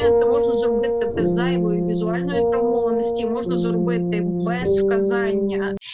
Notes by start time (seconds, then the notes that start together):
0.00 A#3
1.16 F3
2.31 A#3
3.45 F3
4.63 G3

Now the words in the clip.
Це можна зробити без зайвої візуальної травмованості, можна зробити без вказання